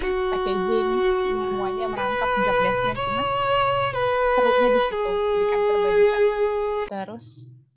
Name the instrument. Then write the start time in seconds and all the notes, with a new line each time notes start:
violin
0.01 F#4
1.96 B4
2.95 C#5
3.93 B4
4.91 G#4